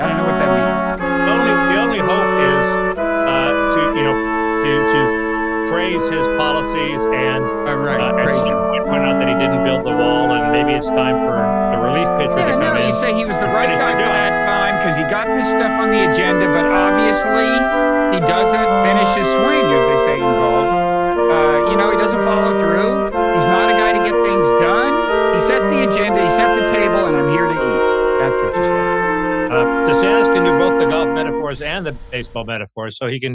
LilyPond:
<<
  \new Staff \with { instrumentName = "flute" } { \time 4/4 \tempo 4 = 61 fis'4 cis''4 d''4 e''8 d''8 | cis''2 b'4 cis''4 | d''4 e''4 fis''4 e''4 | d''4. e''2~ e''8~ |
e''8 d''4 e''4 f''4 e''8~ | e''8 f''4 d''4 dis''4 f''8~ | f''8 d''4 dis''4 f''8 dis''8 cis''8 | c''2 ais'2 | }
  \new Staff \with { instrumentName = "oboe" } { \time 4/4 cis'4 gis'4 a'4 b'4 | a'2 b'4 a'4~ | a'1~ | a'4. gis'2 a'8~ |
a'4 g'4. c''4.~ | c''4. ais'2 c''8~ | c''8 ais'2 c''4 ais'8~ | ais'4 a'4 f'2 | }
  \new Staff \with { instrumentName = "clarinet" } { \time 4/4 a4 cis'4 fis'4 e'4~ | e'1 | a4 cis'4 d'4 c'8 b8~ | b8 a4 b2 c'8~ |
c'8 d'4 c'8 d'8 a'4 g'8~ | g'8 f'2 g'4 f'8~ | f'4. g'4 f'4. | fis'4 f'8 dis'8 cis'2 | }
  \new Staff \with { instrumentName = "bassoon" } { \time 4/4 fis4 f4 fis4 gis4 | a2 gis4 a8 gis8 | fis4 g8 fis8 e8 d8 a8 g8 | f4. e2 a8~ |
a8 b4 c'8 b8 a8 g8 c'8 | ais8 a8 f8 ais8 a8 g4 a8~ | a8 ais4 a8 g8 a4 ais8 | dis4 f4 ais2 | }
>>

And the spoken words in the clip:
I don't know what that means. The only the only hope is uh, to you know to to praise his policies and oh, right. Uh, at praise some him. point point out that he didn't build the wall and maybe it's time for the relief pitcher yeah, to come no, in. You say he was the right guy the for that time because he got this stuff on the agenda, but obviously he doesn't finish his swing, as they say in golf. Uh, you know, he doesn't follow through. He's not a guy to get things done. He set the agenda, he set the table, and I'm here to eat. That's what you say. Uh, DeSantis can do both the golf metaphors and the baseball metaphors, so he can